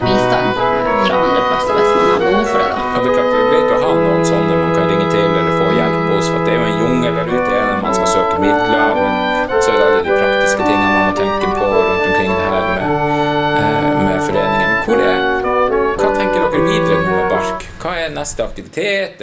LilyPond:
<<
  \new Staff \with { instrumentName = "oboe" } { \time 4/4 \tempo 4 = 109 b'4. cis''8 dis''4 e''4 | fis''8 e''8 dis''2 e''4~ | e''1~ | e''4~ e''16 d''4 e''4 fis''8.~ |
fis''16 g''4 fis''4 g''4 a''8.~ | a''16 ais''8 b''16 a''4.~ a''16 g''8 fis''8.~ | fis''2 a''4 fis''4 | d''8 cis''8 b'4 cis''2 | }
  \new Staff \with { instrumentName = "saxophone" } { \time 4/4 fis'4 gis'8 ais'8 b'2 | cis''4 b'2.~ | b'1~ | b'2~ b'16 a'4.~ a'16~ |
a'16 b'4 c''4 d''4.~ d''16~ | d''2~ d''16 cis''4 a'8.~ | a'2. fis'4~ | fis'4 b'2 ais'4 | }
  \new Staff \with { instrumentName = "trombone" } { \time 4/4 dis'4 e'4 fis'4 gis'4 | fis'4. gis'8 a'4 gis'4~ | gis'1~ | gis'4~ gis'16 fis'4 e'4 d'8.~ |
d'4~ d'16 a'4 b'4 fis'8.~ | fis'16 g'8 fis'8 e'8 d'8 e'4 d'8.~ | d'2 e'4 cis'4 | b8 cis'8 d'4 g'4 fis'8 e'8 | }
  \new Staff \with { instrumentName = "tuba" } { \time 4/4 b,4 b2 gis4 | ais4 b2 e4~ | e1~ | e4~ e16 b4 cis'4 d'8.~ |
d'16 b4 a4 g4 d'8.~ | d'16 g4 a2 d8.~ | d4 d'4 cis'4 ais4 | b8 a8 g8 fis8 e4 fis4 | }
>>